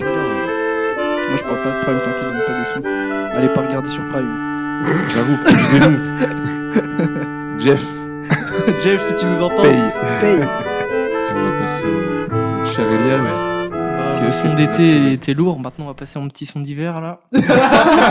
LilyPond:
<<
  \new Staff \with { instrumentName = "clarinet" } { \time 4/4 \tempo 4 = 127 c''2 d''4 e''4~ | e''4 fis''4 g''8 e''4. | fis''1~ | fis''1~ |
fis''2 d''4 e''4~ | e''2 d''4 c''4 | b'2 a'4 c''4 | d''4 e''2. | }
  \new Staff \with { instrumentName = "trumpet" } { \time 4/4 g'4 a'4. b'8 c''4~ | c''2 b'4 a'4~ | a'1~ | a'1~ |
a'2 b'2 | a'4 b'4 a'8 b'4 a'8~ | a'4 gis'4 e'4 a'4~ | a'4 gis'2. | }
  \new Staff \with { instrumentName = "clarinet" } { \time 4/4 e'2 f'4 g'4~ | g'4 a'4 d'4 cis'4 | d'1~ | d'1~ |
d'2. e'8 d'8 | c'4 b4 a8 b8 c'8 e'8 | f'8 b8 e'8 d'8 c'4 e'4 | f'4 b2. | }
  \new Staff \with { instrumentName = "tuba" } { \time 4/4 c'4 a4 d'4 c'4 | b4 a4 g4 a4 | d1~ | d1~ |
d2 g4 gis4 | a4 gis8 e8 fis8 gis8 a4 | d4 e4 a,4 a8 g8 | f4 e2. | }
>>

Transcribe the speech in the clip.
Je regarde en vrai. Moi, je parle pas de Prime tant qu'ils donnent pas des sous. Allez pas regarder sur Prime. J'avoue, produisez-nous. Jeff, Jeff, si tu nous entends, paye. paye. Et on va passer au, à notre cher Ouais, Elias. ouais. Bah, vos Qu'est-ce que sons tu as trouvé d'été étaient lourds. Maintenant, on va passer en petit son d'hiver, là.